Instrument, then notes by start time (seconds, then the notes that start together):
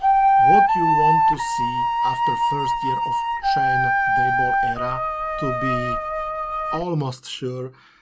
flute
0.00 G5
0.67 A5
1.37 A#5
3.41 G5
4.75 D#5